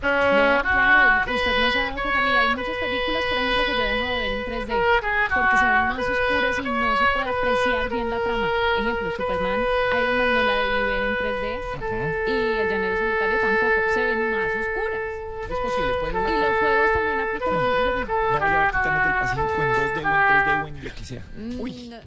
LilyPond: \new Staff \with { instrumentName = "oboe" } { \time 4/4 \tempo 4 = 93 cis'4 fis'4 b'4 cis''4 | b'2.~ b'16 ais'8 gis'16~ | gis'16 fis'4 b'4 cis''4 b'8.~ | b'16 ais'2 b'4.~ b'16~ |
b'2~ b'16 a'4.~ a'16~ | a'1 | b'4 a'2 b'4 | a'8 g'8 fis'4 a'4 g'4 | }